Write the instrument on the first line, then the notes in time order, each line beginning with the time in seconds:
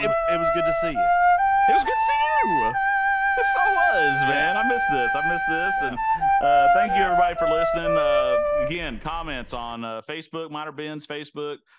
flute
0.00 E5
0.94 F5
1.37 G5
1.84 A5
2.73 G5
5.95 A5
6.20 G5
6.41 F5
6.87 G5
7.08 F5
7.35 E5
7.82 D5